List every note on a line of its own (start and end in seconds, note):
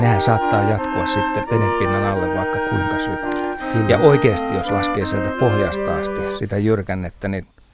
0.00 0.40 D#4
0.00 0.35 G4
0.00 0.76 A#4
0.00 0.73 G5
0.37 0.75 D4
0.37 0.72 F4
0.75 1.46 C4
0.75 1.45 D#4
0.75 1.46 C5
0.75 1.44 A5
1.44 2.14 A#3
1.44 2.14 F4
1.44 2.14 D5
1.44 1.79 A#5
1.83 4.28 G5
2.14 2.85 D#3
2.14 3.20 D#4
2.14 3.55 A#4
2.85 3.20 D#4
3.20 3.55 D4
3.20 3.57 F4
3.57 3.95 C4
3.57 3.90 D#4
3.57 4.65 D#5
3.90 4.29 A#3
3.90 4.25 D4
4.27 4.61 A3
4.27 4.62 C4
4.27 4.99 F5
4.61 4.97 B3
4.61 4.97 D4
4.61 4.99 D5
4.97 5.69 C4
4.97 5.32 D#4
4.97 6.04 C5
4.97 5.35 D#5
5.33 5.69 F4
5.33 6.43 D5
5.69 6.40 G3
5.69 6.41 G4
6.04 6.39 B4